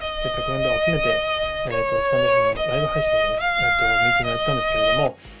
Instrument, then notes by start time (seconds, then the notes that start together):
violin
0.00 D#5
1.70 C#5
2.56 D#5
3.39 F5
4.23 D#5